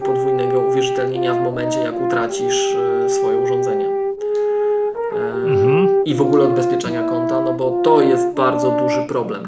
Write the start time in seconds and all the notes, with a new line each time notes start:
0.00 G4
1.14 F4
1.53 D#4
1.90 F4
2.28 G4
4.17 G#4
4.94 A#4
5.11 G#4
5.32 G4
6.09 F4
6.84 E4
7.61 F4
8.33 D4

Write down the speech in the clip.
podwójnego uwierzytelnienia w momencie, jak utracisz e, swoje urządzenie. Mhm. I w ogóle odbezpieczenia konta, no bo to jest bardzo duży problem